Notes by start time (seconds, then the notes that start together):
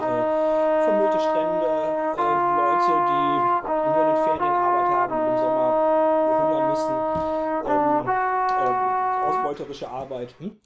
0.00 D#4
2.17 F4
3.67 D#4
4.38 F4
5.09 D#4
7.67 D4
8.06 F#4